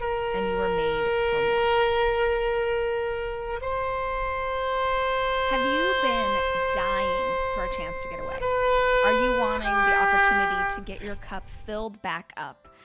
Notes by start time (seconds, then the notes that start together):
0.00 A#4
3.61 C5
8.41 B4
9.63 G4